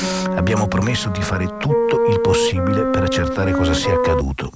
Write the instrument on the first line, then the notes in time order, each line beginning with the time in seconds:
bassoon
0.00 F#3
0.85 G#3
1.67 A#3
2.54 C4
3.38 C#4
3.81 B3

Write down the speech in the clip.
Abbiamo promesso di fare tutto il possibile per accertare accertare cosa sia accaduto.